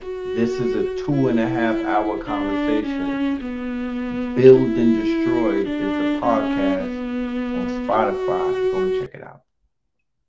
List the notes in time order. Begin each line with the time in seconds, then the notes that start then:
0.02 F#4
1.12 E4
2.26 D4
2.83 C#4
3.40 B3
4.53 E4
5.64 D4
6.22 C#4
6.78 B3
7.92 F#4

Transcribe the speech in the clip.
This is a two and a half hour conversation. Build and Destroy is the podcast on Spotify. Go and check it out.